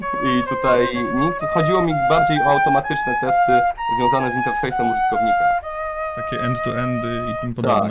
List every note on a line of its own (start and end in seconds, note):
0.01 0.45 C#5
0.45 0.92 C5
0.93 1.40 C#5
1.40 1.86 D#5
1.89 2.35 F5
2.35 2.82 G5
2.82 3.26 G#5
3.26 3.73 F5
3.77 4.19 A#5
4.19 4.66 G#5
4.69 5.13 F#5
5.13 5.60 F5
5.61 7.49 D#5